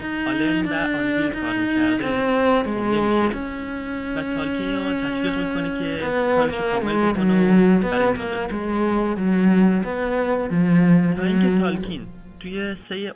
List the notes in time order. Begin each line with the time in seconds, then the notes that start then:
0.00 D#4
0.64 D4
1.33 D#4
2.01 C4
2.65 G#3
3.32 C#4
6.00 B3
6.49 A#3
6.82 G#3
7.16 F#3
7.82 B3
8.16 A#3
8.50 G#3
9.16 F#3
9.84 B3
10.49 F3
11.15 F#3